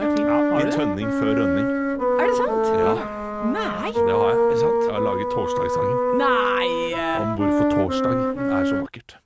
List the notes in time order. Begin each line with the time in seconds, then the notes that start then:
0.00 D4
1.00 C#4
1.98 B3
2.46 A3
2.98 G#3
3.93 A#3
4.94 B3
6.90 E4
7.38 D4
7.87 C4
8.34 C#4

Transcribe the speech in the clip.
vært fint. Ja, Har I tønning før rønning. Er det sant? Ja, Nei! det har jeg. Det sant? Jeg har laget torsdagssangen Nei! om hvorfor torsdag er så vakkert.